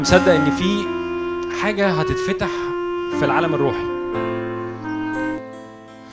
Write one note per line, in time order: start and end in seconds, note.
0.01 0.59 C#4
0.59 1.79 F4
1.80 2.39 F#4
2.39 4.79 F4
4.79 5.38 D#4